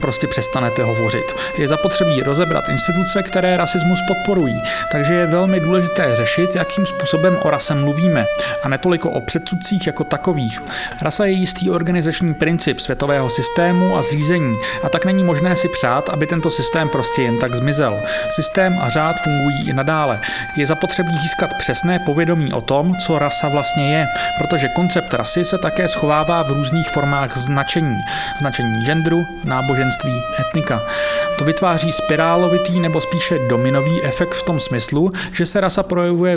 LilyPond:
\new Staff \with { instrumentName = "violin" } { \time 4/4 \tempo 4 = 55 c''4. d''8 e''4 f''4 | e''4 d''4 cis''4 d''4 | fis''1 | ais'4 c''2 ais'4 |
dis''4 f''4 g''2~ | g''4 f''2 dis''4~ | dis''8 f''8 g''2 f''8 dis''8 | d''4 dis''8 d''8 c''2 | }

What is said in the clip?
prostě přestanete hovořit. Je zapotřebí rozebrat instituce, které rasismus podporují. Takže je velmi důležité řešit, jakým způsobem o rase mluvíme a netoliko o předsudcích jako takových. Rasa je jistý organizační princip světového systému a zřízení a tak není možné si přát, aby tento systém prostě jen tak zmizel. Systém a řád fungují i nadále. Je zapotřebí získat přesné povědomí o tom, co rasa vlastně je, protože koncept rasy se také schovává v různých formách značení. Značení genderu, náboženství, etnika. To vytváří spirálovitý nebo spíše dominový efekt v tom smyslu, že se rasa projevuje